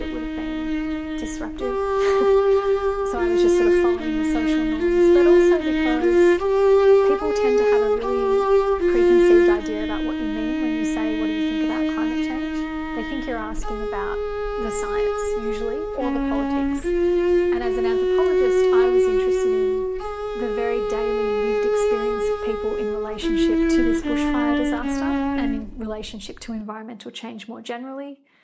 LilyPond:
\new Staff \with { instrumentName = "viola" } { \time 4/4 \tempo 4 = 75 dis'2 g'2 | f'4 dis'4 f'4 dis'8 f'8 | g'4 gis'4 g'4 f'4 | dis'1~ |
dis'4 gis'2. | cis'4 f'4 fis'2~ | fis'4 gis'2.~ | gis'4 e'4 d'4 cis'4 | }